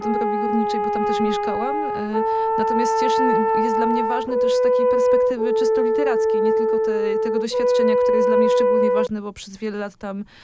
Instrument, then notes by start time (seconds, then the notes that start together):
horn
0.00 G#4
2.12 A4
4.29 B4
5.37 A4
7.50 B4